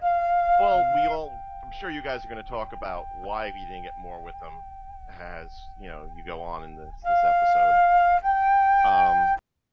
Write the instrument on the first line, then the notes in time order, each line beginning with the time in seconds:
flute
0.00 F5
1.15 G5
7.03 F5
8.21 G5